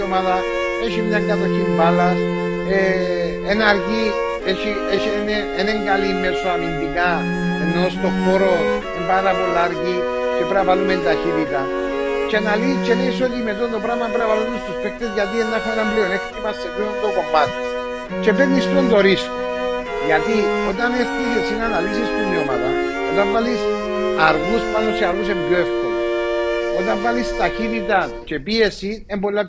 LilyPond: <<
  \new Staff \with { instrumentName = "violin" } { \time 4/4 \tempo 4 = 68 cis''4 c''2. | cis''4 dis''4 f''2 | gis''4 fis''4 e''4 dis''4 | cis''2. dis''4~ |
dis''4 fis''4. dis''4.~ | dis''8 cis''4 dis''4 f''4 fis''8~ | fis''8 gis''4 f''4 dis''4 f''8~ | f''8 d''2.~ d''8 | }
  \new Staff \with { instrumentName = "violin" } { \time 4/4 ais'4 a'2. | ais'4 gis'2.~ | gis'4 ais'8 b'8 cis''4 b'4 | gis'4 fis'8 gis'8 ais'4 b'4~ |
b'4 cis''4. b'4.~ | b'8 ais'4 b'2 ais'8~ | ais'8 gis'4. ais'8 c''4.~ | c''8 ais'2.~ ais'8 | }
  \new Staff \with { instrumentName = "viola" } { \time 4/4 f'1~ | f'4 dis'4 cis'2~ | cis'2 fis'2 | e'8 dis'8 cis'4 fis'2~ |
fis'1~ | fis'2~ fis'8 gis'4 cis'8~ | cis'8 dis'4 f'8 g'8 gis'8 fis'8 f'8~ | f'1 | }
  \new Staff \with { instrumentName = "cello" } { \time 4/4 ais4 f2. | ais4 c'4 cis'2 | f4 fis8 gis8 ais4 b4 | cis'8 b8 ais4 fis4 b4~ |
b4 ais4. b4.~ | b8 fis4 b4 ais8 gis8 ais8~ | ais8 c'4 cis'4 gis4 a8~ | a8 ais2.~ ais8 | }
>>